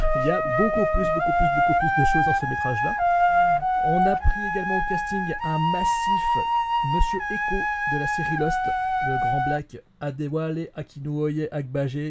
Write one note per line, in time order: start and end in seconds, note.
0.00 1.19 D#5
1.19 1.79 F5
1.79 2.39 G5
2.39 2.98 G#5
2.98 3.58 F5
3.59 4.19 F#5
4.19 5.39 G#5
5.39 7.18 A#5
7.18 8.38 G#5
8.38 9.58 F#5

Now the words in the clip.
Il y a beaucoup plus, beaucoup plus, beaucoup plus de choses dans ce métrage-là. On a pris également au casting un massif Monsieur Echo de la série Lost, le grand black Adewale Akinuoye Agbaje.